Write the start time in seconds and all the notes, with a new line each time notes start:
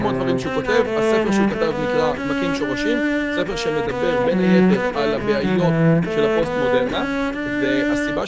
0.00 C3
0.44 C4
0.65 B3
0.85 A3
1.27 G3
1.53 A3
1.71 B3
2.17 C#4
2.60 D4
3.46 A#3
3.90 B3
4.31 F#3
4.75 B3
4.94 A3
5.20 G#3
5.42 F#3
5.59 E3
6.05 A3
6.43 B3
6.92 C#4
7.33 D4